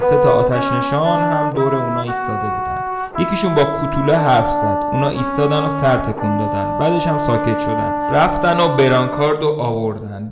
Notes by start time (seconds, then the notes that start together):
0.00 B3
0.51 C#4
1.03 D4
1.56 E4
2.07 F#4
3.14 E4
4.13 D4
5.13 C#4
6.18 D4